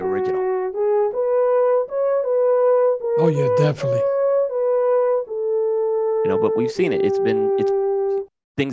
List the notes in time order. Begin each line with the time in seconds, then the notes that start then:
0.00 F#4
0.73 G#4
1.12 B4
1.88 C#5
2.23 B4
3.00 A#4
3.34 B4
3.78 C#5
4.49 B4
5.27 A4
6.75 G4